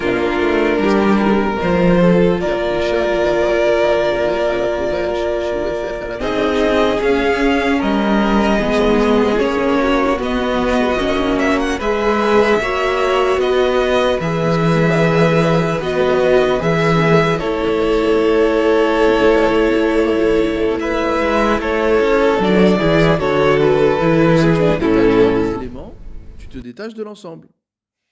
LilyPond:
<<
  \new Staff \with { instrumentName = "violin" } { \time 4/4 \tempo 4 = 75 ais'2 c''4 d''4~ | d''2.~ d''8. dis''16~ | dis''8. f''4 dis''2 cis''16~ | cis''8. dis''4. e''16 fis''16 e''4~ e''16~ |
e''8. dis''4 e''2 dis''16~ | dis''8. e''4 cis''2~ cis''16~ | cis''2 e''4 cis''4 | d''4 cis''8 b'4. a'4 | }
  \new Staff \with { instrumentName = "violin" } { \time 4/4 f'4 g'8 ais'4 a'8 ais'4~ | ais'2.~ ais'8. gis'16~ | gis'4.~ gis'16 ais'4 gis'4~ gis'16~ | gis'16 fis'2~ fis'8 b'4 cis''16~ |
cis''8. b'2.~ b'16~ | b'4.~ b'16 a'2~ a'16~ | a'2 b'4 a'4~ | a'8 gis'8 a'4. gis'8 e'4 | }
  \new Staff \with { instrumentName = "viola" } { \time 4/4 d'2 f'2~ | f'2.~ f'8. dis'16~ | dis'8. cis'2 b4 cis'16~ | cis'8. b4 cis'4 gis'4 fis'16~ |
fis'4.~ fis'16 gis'2 fis'16~ | fis'8. gis'4 e'2~ e'16~ | e'1 | d'8 e'8 fis'4 e'8. d'16 cis'4 | }
  \new Staff \with { instrumentName = "cello" } { \time 4/4 ais8 a8 g4 f4 ais4~ | ais2.~ ais8. c'16~ | c'8. cis'4 g4 gis4 ais16~ | ais8. b4 ais4 gis4 ais16~ |
ais8. b4 e2 b16~ | b8. e4 a2~ a16~ | a2~ a8 gis8 a8 cis'8 | fis8 e8 d4 e4 a,4 | }
>>